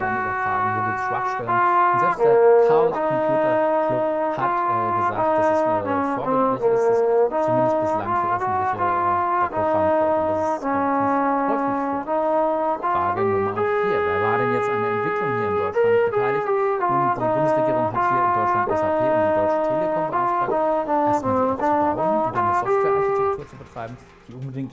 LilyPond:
\new Staff \with { instrumentName = "trombone" } { \time 4/4 \tempo 4 = 82 fis'2 f'4 ais4 | dis'2 f'4 dis'4 | cis'8 c'8 ais4 dis'4 f'8 fis'8 | f'4 dis'4. cis'4.~ |
cis'8 dis'4 f'8 g'8 gis'4.~ | gis'4. ais'8 gis'8 g'8 f'8 dis'8~ | dis'8 f'4 dis'2 f'8 | dis'8 d'8 c'8 d'8 dis'8 f'8 g'4 | }